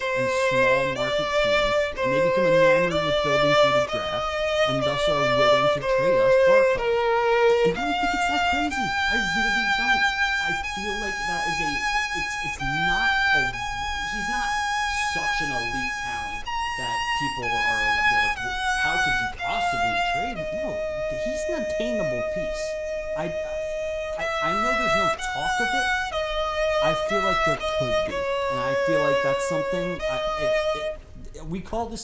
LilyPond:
\new Staff \with { instrumentName = "violin" } { \time 4/4 \tempo 4 = 62 c''4 d''4 c''4 d''4 | dis''4 d''4 c''4 ais'4 | f''4 g''2 gis''4~ | gis''4 g''4 gis''2~ |
gis''4 ais''4 gis''4 fis''4 | f''4 dis''2.~ | dis''4 e''4 fis''4 dis''4 | e''8 dis''8 cis''2 dis''4 | }